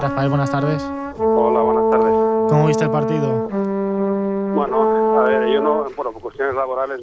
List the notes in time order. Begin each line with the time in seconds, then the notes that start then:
0.00 C#4
1.16 A3
3.49 G3
4.68 A3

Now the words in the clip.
Rafael, buenas tardes. Hola, buenas tardes. ¿Cómo viste el partido? Bueno, a ver, yo no, bueno, por cuestiones laborales